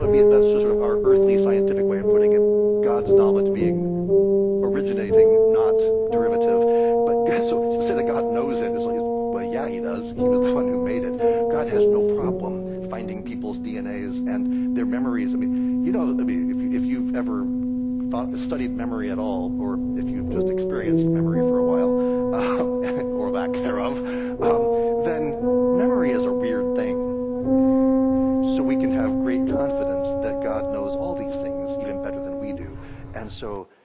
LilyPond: \new Staff \with { instrumentName = "tuba" } { \time 4/4 \tempo 4 = 59 gis4 g4 gis4 g8 f8 | g4 a4 ais2~ | ais2 b4 ais8 gis8 | fis4 b2.~ |
b1 | fis8 e8 b2. | ais4 b2 c'4~ | c'4 cis'2. | }